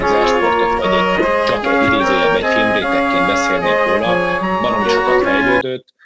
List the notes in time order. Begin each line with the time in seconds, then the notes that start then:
0.00 C#4 F4 G#4 C#5
0.21 C4
0.41 A#3 A#4
0.77 A#4 C#5 D#5
0.83 F#3
1.19 G#3 G#4 C5
1.62 C#4 C#5 F5
1.99 C4 A#4 G5
2.21 A#3
2.41 C4 G#4 D#5 G#5
2.80 C#4 C#5 F5
3.61 G#3 C5 D#5
4.01 F3 C#5 G#5
4.40 F#3 A#5
4.64 G#3
4.81 A#3 F#4
5.03 B3
5.22 C#4 F4 G#5
5.44 B4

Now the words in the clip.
az e-sportot, vagy egy csak idézőjelben egy filmrétekként beszélnénk róla, baromi sokat fejlődött,